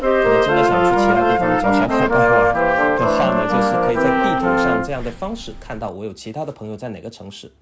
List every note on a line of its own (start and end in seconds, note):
0.00 0.23 C4
0.00 0.48 G4
0.00 0.71 C5
0.00 0.48 D#5
0.23 0.46 A#3
0.46 0.69 A3
0.46 1.38 F4
0.46 1.85 F5
0.70 0.93 F3
0.70 0.91 A4
0.91 1.17 G3
0.91 1.14 A#4
1.15 1.37 A3
1.15 1.38 C5
1.37 1.60 F3
1.37 1.61 D#4
1.37 1.62 A4
1.62 1.85 G3
1.62 1.86 D4
1.62 1.85 A#4
1.85 2.07 A3
1.85 2.08 C4
1.85 2.09 C5
1.85 2.08 D#5
2.07 2.53 A#3
2.07 3.00 A#3
2.07 2.53 F4
2.07 2.56 D5
2.53 2.76 E3
2.53 3.00 G4
2.53 3.47 C5
2.76 2.99 D3
3.00 3.21 E3
3.00 3.47 A3
3.00 3.93 D4
3.21 3.44 F#3
3.47 3.71 G3
3.47 3.93 A#3
3.47 4.39 A#4
3.71 3.92 F3
3.92 4.16 E3
3.92 4.88 C4
3.92 4.40 G4
4.17 4.40 C3
4.39 4.87 F3
4.39 4.89 F4
4.39 4.86 A4